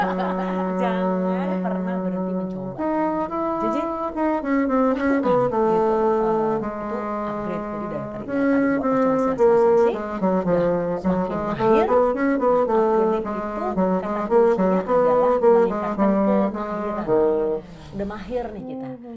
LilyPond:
\new Staff \with { instrumentName = "bassoon" } { \time 4/4 \tempo 4 = 109 fis1~ | fis4 dis'4 e'4. dis'8 | cis'8 c'8 cis'8 b8 a2 | gis2. cis'4 |
c'4 ais4 gis8 fis8 f4 | fis8 gis8 a8 b8 cis'8 b8 a4 | gis4 fis8 gis8 ais8 fis8 b4 | ais8 gis8 g4 gis4 dis4 | }